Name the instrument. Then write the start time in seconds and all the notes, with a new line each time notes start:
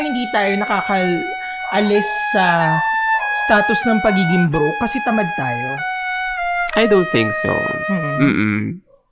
trumpet
0.00 F#5
1.93 G#5
2.58 A5
3.20 G#5
3.82 F#5
4.52 G#5
5.77 F#5
6.37 F5
6.71 D#5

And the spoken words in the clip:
hindi tayo nakakaalis sa status ng pagiging broke kasi tamad tayo? I don't think so. Mm-mm. Mm-mm.